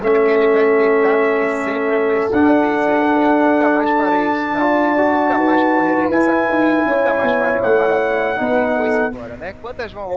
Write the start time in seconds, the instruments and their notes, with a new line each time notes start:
0.00 tuba A3, trombone C#4, horn A4, trumpet E5
2.32 tuba D4, trombone D4, trumpet F#5
3.84 trumpet A5
4.58 trombone F4, horn D5
4.97 trombone F#4
5.34 tuba D#4, horn B4
6.10 tuba E4, trombone E4, trumpet G#5
6.48 tuba D#4
6.85 tuba C#4, horn C#5
7.22 tuba B3
7.62 tuba A3, trumpet F#5
8.36 tuba B3, trombone D#4, horn B4
8.76 horn A4